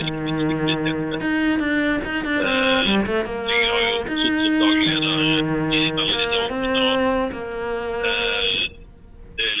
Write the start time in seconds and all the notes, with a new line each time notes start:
0.00 D#3
1.20 D#4
1.59 D4
2.04 D#4
2.24 D4
2.44 C4
2.85 G3
3.06 A3
3.25 A#3
4.07 D#4
4.86 D#3
6.11 A#3
6.49 C4
7.32 A#3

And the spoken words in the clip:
ikke minst likviditetsmessig. Jeg har jo sittet som daglig leder i alle disse årene. og det er